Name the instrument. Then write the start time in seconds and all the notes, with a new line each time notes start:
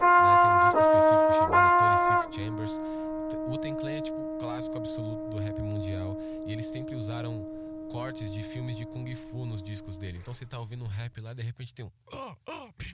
trombone
0.00 F4
0.74 D#4
1.52 F4
2.26 D#4